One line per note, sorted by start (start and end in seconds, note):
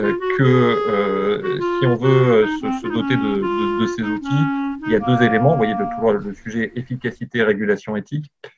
0.00 0.18 F4
0.18 0.38 F#4
0.39 1.39 G#4
1.40 1.57 F#4
1.57 1.97 F4
2.00 2.38 F#4
2.38 2.58 D#4
2.59 2.79 C4
2.82 2.89 F4
2.89 2.97 D#4
2.97 3.37 C#4
3.39 3.98 F4
3.98 4.18 D#4
4.20 4.79 C#4
4.79 4.98 D#4
4.98 6.18 A#3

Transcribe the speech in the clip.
que euh, si on veut euh, se, doter de, ces outils, il y a deux éléments. Vous voyez toujours le sujet efficacité, régulation éthique.